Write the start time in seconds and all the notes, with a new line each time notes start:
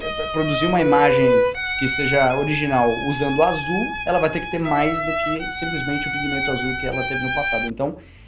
0.00 D#5
0.77 B4
1.54 F#5
2.29 G#5
4.64 E5
5.38 F#5
6.91 G5